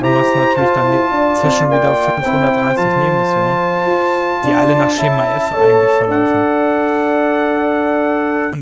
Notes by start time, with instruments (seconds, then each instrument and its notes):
0.00 tuba E4, trombone G4, horn C5, trumpet A#5
0.56 trombone F4, tuba F4, trumpet A5
0.82 tuba E4
1.10 tuba D4, horn D5
1.42 tuba C4
1.68 tuba A#3, trumpet G5
2.20 tuba C4, trombone E4, horn C5
2.76 tuba F3, trombone F4, trumpet A5
3.86 tuba F4
4.43 tuba D4, horn D5
4.96 tuba C#4, trombone E4, horn E5
5.52 tuba A3, trombone A4, horn C#5
6.06 tuba D4, horn D5, trumpet F#5